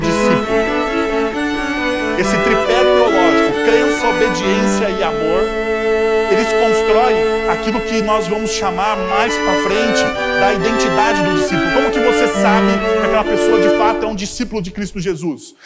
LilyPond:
<<
  \new Staff \with { instrumentName = "violin" } { \time 4/4 \tempo 4 = 136 e''2. fis''4~ | fis''4 e''4 d''4 e''4 | fis''2 e''2~ | e''1~ |
e''1~ | e''8 f''8 b''4 fis''4 g''4 | a''2 g''4 f''4 | e''2 d''2 | }
  \new Staff \with { instrumentName = "violin" } { \time 4/4 b'4 a'2. | b'2. a'4~ | a'4 b'2 a'4~ | a'1~ |
a'1 | cis''4 d''2. | e''4 d''4 e''4 d''4~ | d''4 cis''4 a'2 | }
  \new Staff \with { instrumentName = "viola" } { \time 4/4 e'8 b8 cis'8 d'8 e'8 cis'8 d'4~ | d'4 g'4 fis'4 e'4 | d'2. cis'4~ | cis'1~ |
cis'1 | a'2. g'4~ | g'4. fis'8 e'8 a'4. | ais'4 a'8 g'8 f'2 | }
  \new Staff \with { instrumentName = "cello" } { \time 4/4 gis4 a8 b8 cis'8 a8 d'8 cis'8 | b8 a8 g8 a8 b4 cis'4 | d'4 b4 g4 a4~ | a1~ |
a1~ | a4 d'4 c'4 b4 | c'4 d'4 cis'4 d'4 | g4 a4 d'2 | }
>>